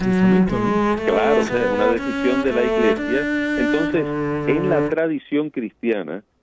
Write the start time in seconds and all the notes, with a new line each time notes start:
0.00 F#3
0.48 G#3
0.98 A3
1.48 B3
1.97 C#4
2.49 A3
2.96 D4
3.93 D3